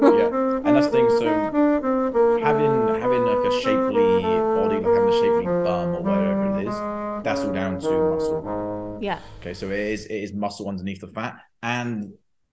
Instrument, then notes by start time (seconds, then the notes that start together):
bassoon
0.00 A#3
0.30 C4
0.63 D4
0.91 A#3
1.24 D#4
1.52 D4
1.81 C4
2.13 A#3
2.39 A3
3.00 B3
3.63 C4
3.92 A#3
4.21 A3
4.83 A#3
5.43 F3
6.02 G3
6.64 G#3
7.22 C#3
7.81 D#3
8.43 G#2